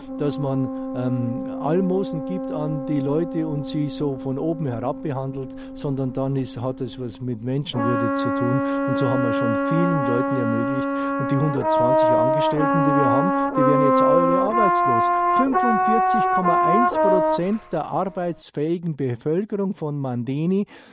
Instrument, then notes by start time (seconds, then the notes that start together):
trombone
0.00 C4
7.73 C#4
11.61 D#4
12.56 C#4
13.52 C4
14.49 F4
15.53 F#4
16.43 F4
16.93 D#4